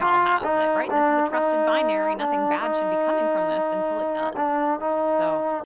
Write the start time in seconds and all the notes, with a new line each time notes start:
0.00 F4
0.43 D#4
0.90 D4
1.31 D#4
2.18 D4
2.60 D#4
4.36 D4
4.79 D#4